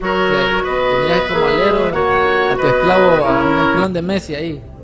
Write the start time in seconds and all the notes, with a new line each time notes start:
0.00 F#3 F#4 A#4 C#5
0.63 B3 B4 D#5
1.28 A#3 G#4 E5
1.59 G#3
1.91 A#3 F#4 C#5 F#5
2.57 B3 B4 D#5
3.20 C#4 E4 A#4 C#5